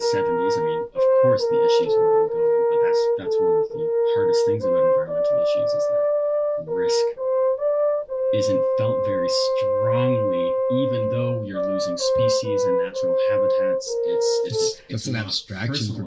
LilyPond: \new Staff \with { instrumentName = "horn" } { \time 4/4 \tempo 4 = 130 ais'2 c''4 ais'4 | a'4 ais'2 a'4 | ais'2 c''4 d''4~ | d''2~ d''8 ais'4 c''8~ |
c''8 d''4 c''2~ c''8~ | c''1~ | c''4 d''4 c''4 b'4 | c''2 ais'4. a'8 | }